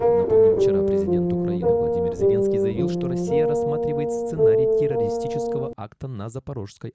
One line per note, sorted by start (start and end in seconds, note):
0.00 0.27 A#3
0.28 0.55 A3
0.56 1.06 G3
1.06 1.61 F3
1.61 2.16 A#3
2.19 2.74 G3
2.77 3.27 F3
3.27 4.36 A#3
4.36 4.90 A3
4.90 5.71 A#3